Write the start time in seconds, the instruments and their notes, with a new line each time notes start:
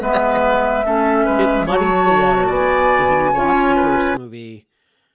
0.00 bassoon G#3, clarinet B3, oboe B4, flute E5
0.83 bassoon A3, clarinet C#4, oboe A4
1.25 bassoon G#3, oboe B4
1.65 bassoon F#3, clarinet F#4, oboe C#5, flute A5
2.46 bassoon B3, oboe D5, flute G#5
3.34 bassoon C#4, clarinet F4, oboe C#5
3.76 oboe B4